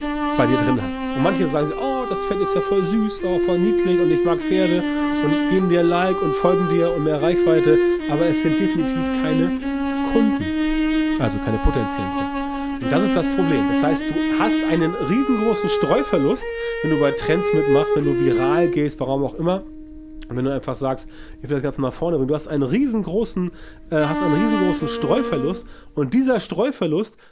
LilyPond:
\new Staff \with { instrumentName = "viola" } { \time 4/4 \tempo 4 = 75 d'4 c'4 g'2 | f'4. dis'8 d'4 g'4~ | g'4 f'4 dis'4 c'4 | cis'4 dis'4 cis'2 |
c'8 cis'4 dis'4 gis'4.~ | gis'8 ais'4 gis'4 f'4 dis'8~ | dis'1~ | dis'2 d'4 ais4 | }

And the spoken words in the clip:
bei dir drin hast. Und manche sagen oh, das Pferd ist ja voll süß, oh, voll niedlich und ich mag Pferde und geben dir ein Like und folgen dir und mehr Reichweite, aber es sind definitiv keine Kunden. Also keine potenziellen Kunden. Und das ist das Problem. Das heißt, du hast einen riesengroßen Streuverlust, wenn du bei Trends mitmachst, wenn du viral gehst, warum auch immer. Wenn du einfach sagst, ich will das Ganze nach vorne bringen, du hast einen riesengroßen, äh, hast einen riesengroßen Streuverlust und dieser Streuverlust,